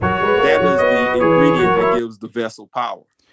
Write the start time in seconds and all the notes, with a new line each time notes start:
0.01 F#3 F#4 A#4 C#5
0.21 G#3 B4
0.37 A#3 C#5
0.60 F#3
0.77 B3 D#5
1.01 B4
1.19 E3 G#4 C#5
1.58 F#3 F#4 A#4
1.80 E4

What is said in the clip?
that is the ingredient that gives the vessel power.